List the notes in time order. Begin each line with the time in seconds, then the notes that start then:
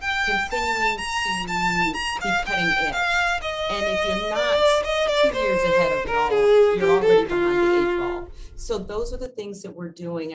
0.00 G5
0.50 A5
0.97 A#5
1.47 A5
1.94 A#5
2.21 F5
2.45 G5
2.92 F5
3.41 D#5
4.34 D5
4.84 D#5
5.07 D5
5.33 C5
6.07 A#4
6.30 G#4
6.80 G4
7.01 A4
7.29 F4